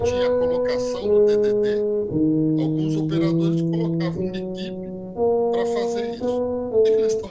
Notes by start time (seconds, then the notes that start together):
0.00 B3
1.03 G#3
2.10 D#3
3.09 E3
4.16 F#3
5.15 A#3
6.21 B3
6.71 A3